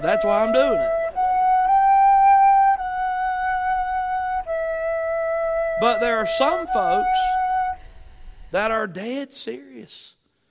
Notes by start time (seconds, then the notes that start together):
0.00 E5
1.13 F#5
1.67 G5
2.76 F#5
4.45 E5
6.64 F#5